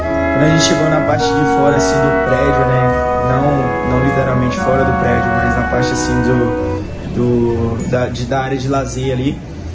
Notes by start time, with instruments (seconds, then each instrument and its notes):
0.00 bassoon C#4, clarinet E4, oboe G#4, flute E5
1.12 bassoon A#3, clarinet C#4, flute F#5
1.18 oboe F#4
1.73 flute E5
2.26 bassoon B3, clarinet B3, flute D#5
3.39 bassoon E3, oboe G#4, flute C#5
3.99 clarinet A#3
4.26 clarinet G#3
4.54 bassoon F#3, clarinet A#3, oboe F#4
5.67 bassoon B2, clarinet D#4, flute B4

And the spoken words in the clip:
Quando a gente chegou na parte de fora assim do prédio, né, não não literalmente fora do prédio, mas na parte assim do, do da, de, da área de lazer ali,